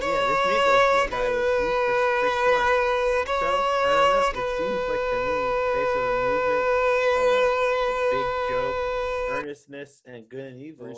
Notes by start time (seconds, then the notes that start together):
0.00 C#5
1.11 B4
3.26 C#5
4.34 B4